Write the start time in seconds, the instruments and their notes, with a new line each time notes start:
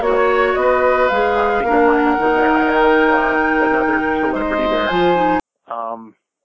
0.00 bassoon A#3, clarinet F#4, flute C#5, oboe C#5
0.54 bassoon B3, oboe B4, flute D#5
1.08 bassoon G#3, clarinet G#4, flute F5
1.62 bassoon A#3, clarinet D4, oboe A#4
1.90 flute F#5
2.18 bassoon D#3, clarinet D#4
2.73 flute G5
4.34 bassoon G#3, oboe C5, flute D#5
4.87 bassoon F3, clarinet F4, flute G#5
5.15 clarinet D#4